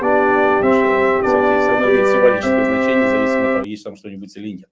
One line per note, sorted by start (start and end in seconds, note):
0.00 0.61 B3
0.00 0.62 D4
0.00 1.80 G4
0.00 0.62 D5
0.61 1.22 C4
0.61 1.23 C4
0.61 1.22 E5
1.22 1.83 B3
1.22 1.84 D4
1.22 2.42 D5
1.80 2.43 G3
1.80 3.64 G4
1.80 2.41 B4
2.42 3.64 C4
2.42 3.64 C5
2.42 3.63 E5